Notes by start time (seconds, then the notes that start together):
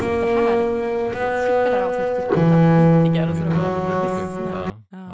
0.00 A#3
1.13 B3
2.35 E3
3.53 F#3